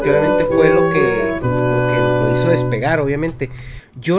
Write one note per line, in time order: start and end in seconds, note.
0.00 0.24 G3
0.00 0.47 D4
0.00 0.46 B4
0.00 0.91 B4
0.25 0.48 F#3
0.47 0.95 E3
0.47 0.93 G4
0.47 1.41 C#5
0.91 1.41 F#3
0.91 1.16 F#4
0.91 1.37 A#4
1.18 1.41 E4
1.40 2.80 B2
1.40 2.78 D4
1.40 2.78 F#4
1.40 2.79 B4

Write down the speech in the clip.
que obviamente fue lo que lo que lo hizo despegar, obviamente. Yo